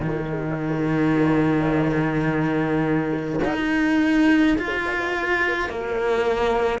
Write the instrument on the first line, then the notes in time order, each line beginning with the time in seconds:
cello
0.00 D#3
3.44 D#4
4.58 F4
5.69 A#3